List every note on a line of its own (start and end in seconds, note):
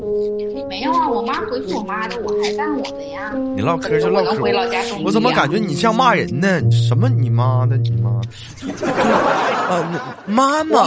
0.00 0.53 G#3
0.53 0.81 C#4
0.81 1.06 C4
1.06 1.34 A#3
1.38 1.64 G#3
1.64 2.19 F#3
2.22 2.75 G#3
2.75 3.30 C#4
3.31 3.86 C4
3.86 4.40 A3
4.40 4.95 A#3
4.95 5.48 D#3
5.48 6.58 F3
6.60 8.25 A#2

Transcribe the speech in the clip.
没有啊，我妈回去我妈的，我还干我的呀。你唠嗑就唠嗑。回老家种我怎么感觉你像骂人呢？什么你妈的你妈？啊，妈妈。